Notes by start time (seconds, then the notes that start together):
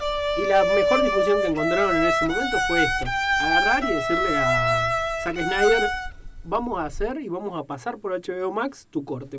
0.00 D5
1.56 E5
2.29 F#5
3.05 G5
3.81 E5
5.35 F#5